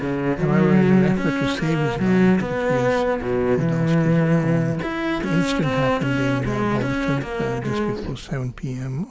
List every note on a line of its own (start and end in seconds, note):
0.00 0.37 C#3
0.37 1.17 F#3
1.17 1.57 C#4
1.58 1.99 A#3
1.99 2.39 F#3
2.40 3.20 B3
3.21 3.58 B2
3.58 4.79 E3
4.82 5.22 E4
5.23 5.62 C#4
5.62 6.01 C4
6.01 6.42 C#4
6.45 6.81 G#3
6.81 7.21 C#4
7.21 7.62 A#3
7.62 8.03 G#3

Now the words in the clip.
However, in an effort to save his life, it appears he lost his own. The incident happened in uh, Balderton uh, just before 7 p.m.